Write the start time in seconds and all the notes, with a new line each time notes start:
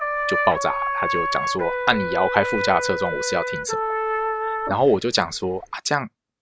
0.00 D5
0.53 C#5
1.59 B4
3.68 A4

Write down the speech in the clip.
就爆炸了，他就讲说：“啊，你摇开副驾的车窗，我是要听什么？”然后我就讲说：“啊，这样